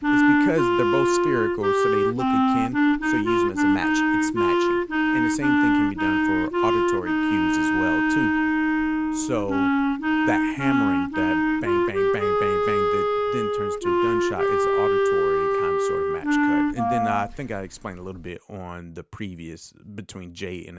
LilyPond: \new Staff \with { instrumentName = "clarinet" } { \time 4/4 \tempo 4 = 111 d'4 f'2 g'4 | c'4 d'8 dis'8 f'8 d'8 dis'4 | f'4 dis'4 d'4 dis'4 | f'4 dis'2.~ |
dis'4. cis'4 dis'4 cis'8~ | cis'8 dis'4 f'8 g'8 gis'4.~ | gis'4. f'4 g'4.~ | g'2 d'4 ais4 | }